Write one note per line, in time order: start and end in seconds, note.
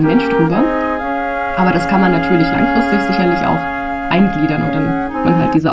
0.00 0.52 A#3
0.00 0.50 C#4
0.00 0.50 G4
0.00 0.50 A#4
0.50 1.01 C4
0.50 0.99 D#4
0.50 5.57 G#4
0.50 0.98 D#5
0.98 2.00 C#4
0.98 5.06 C#4
0.98 4.82 F5
2.00 4.60 C#3
4.60 5.10 C#4
4.83 5.08 F#5
5.06 5.56 D#4
5.06 5.57 G#5
5.13 5.57 C4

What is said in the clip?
ein Mensch drüber, aber das kann man natürlich langfristig sicherlich auch eingliedern und dann man halt diese